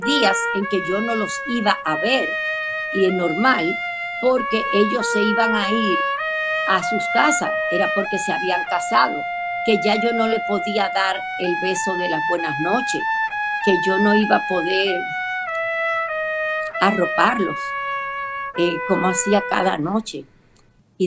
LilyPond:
\new Staff \with { instrumentName = "trumpet" } { \time 4/4 \tempo 4 = 97 ais'4 cis''2 dis''4~ | dis''4 f''2 cis''4 | ais'4 cis''4 dis''4 f''4 | dis''4 gis''4 f''2~ |
f''2 fis''8 gis''8 a''4 | gis''4 a''8 gis''8 a''4 gis''4 | fis''4 e''4 dis''4 e''8 dis''8 | cis''2 b'2 | }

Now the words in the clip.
días en que yo no los iba a ver y es normal porque ellos se iban a ir a sus casas, era porque se habían casado, que ya yo no le podía dar el beso de las buenas noches, que yo no iba a poder arroparlos eh, como hacía cada noche y